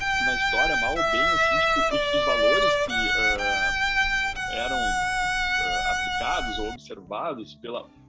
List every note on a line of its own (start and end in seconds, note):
0.00 0.95 G5
0.95 1.90 E5
1.90 2.87 D5
2.89 3.37 F#5
3.38 4.35 G5
4.35 6.76 F#5